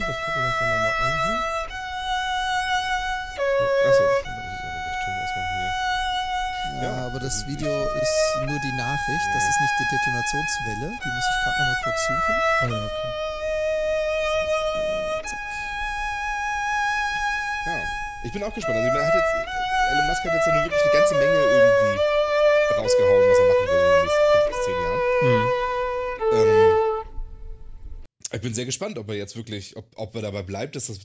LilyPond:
\new Staff \with { instrumentName = "violin" } { \time 4/4 \tempo 4 = 71 e''2 fis''2 | cis''4 fis''2.~ | fis''4 dis''4 gis''2~ | gis''4 fis''4 e''4 dis''4~ |
dis''2 gis''2~ | gis''2 e''4 fis''4 | e''8 d''8 cis''4 d''4 b'4 | cis''8 d''8 b'2 a'4 | }